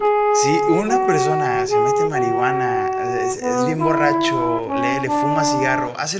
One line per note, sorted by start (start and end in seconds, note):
0.00 0.84 G#4
0.84 1.67 F#4
1.67 2.09 G#4
2.09 3.35 F#4
3.38 3.76 B3
3.76 4.60 E4
4.64 5.05 C#4
5.05 5.89 D4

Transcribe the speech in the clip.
si una persona se mete marihuana, es, es bien borracho, le, le fuma cigarro, hace